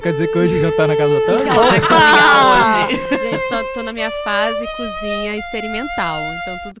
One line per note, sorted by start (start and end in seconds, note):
0.00 2.55 A4
2.55 3.93 C5
3.97 4.62 D5
4.62 5.31 D#5
5.36 6.71 F5